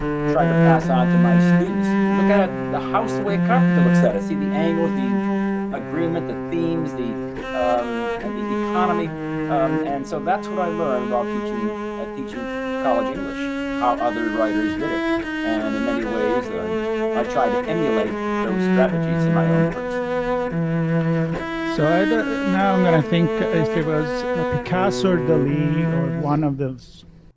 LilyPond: \new Staff \with { instrumentName = "cello" } { \time 4/4 \tempo 4 = 73 d8 e8 f4 g4 c4 | f4 g2 c4~ | c4 c'8 ais8 gis4 dis4 | gis2. c'4 |
cis'4 dis'4 e'8 dis'8 cis'8 b8 | a4 b8 a8 gis8 fis8 e4 | b4 e4 e'8 dis'8 cis'8 b8 | a4 b4 b,4 e4 | }